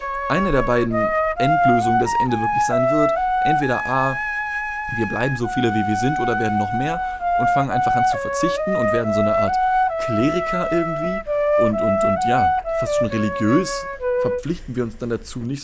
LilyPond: \new Staff \with { instrumentName = "flute" } { \time 4/4 \tempo 4 = 133 cis''2 dis''4 f''4 | fis''8 ais''8 gis''4 e''4 fis''4 | gis''1 | fis''1 |
f''4 fis''4 cis''4 dis''4 | e''4 fis''4 e''2~ | e''4 d''4 e''4 fis''4 | e''8 d''8 cis''2 b'4 | }